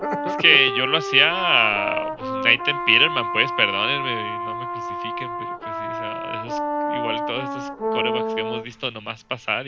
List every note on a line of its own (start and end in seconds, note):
0.00 0.42 D4
0.42 1.29 G4
1.29 1.72 F4
1.74 2.17 D#4
2.19 2.58 C4
2.58 5.60 F4
5.61 6.47 E4
6.47 7.33 D4
7.33 7.76 C#4
7.79 8.66 A3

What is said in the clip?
Es que yo lo hacía, pues un Nathan Peterman, pues perdónenme, no me crucifiquen, pero pues sí, o sea, eso es igual todos estos corebacks que hemos visto nomás pasar